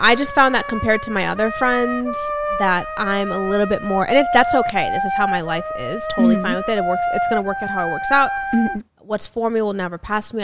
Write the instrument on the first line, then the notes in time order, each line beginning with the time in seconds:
flute
0.02 C#5
1.35 D#5
2.04 D5
2.68 D#5
4.04 F5
4.73 G5
5.43 D#5
6.74 F5
7.43 G5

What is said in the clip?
I just found that compared to my other friends, that I'm a little bit more, and if that's okay, this is how my life is. Totally Mm-hmm. fine with it. It works. It's gonna work out how it works out. What's for me will never pass me.